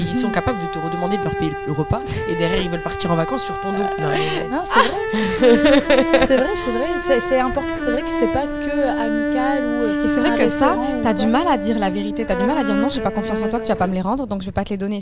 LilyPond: \new Staff \with { instrumentName = "cello" } { \time 4/4 \tempo 4 = 139 g'1~ | g'4 a'4 g'2~ | g'2.~ g'8 a'8~ | a'8 d'4 e'4 f'4.~ |
f'4. e'8 d'8 e'4 d'8~ | d'1~ | d'1~ | d'8 b8 cis'4 a2 | }